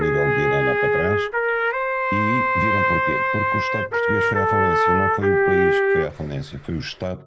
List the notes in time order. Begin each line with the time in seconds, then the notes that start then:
0.00 G#4
1.33 A#4
1.72 C5
3.91 A#4
4.34 A4
5.22 G4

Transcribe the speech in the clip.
nível de vida andar para trás. E viram porquê? Porque o Estado português foi à falência. Não foi o país que foi à falência, foi o Estado